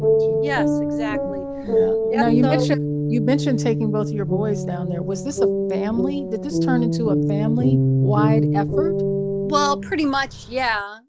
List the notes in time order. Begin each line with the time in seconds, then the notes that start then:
0.00 A3
0.55 D4
1.12 C#4
1.68 A3
2.22 D3
4.28 F#3
5.36 G3
5.95 F#3
6.50 E3
7.03 D3
7.60 C3
8.13 D3
8.71 G3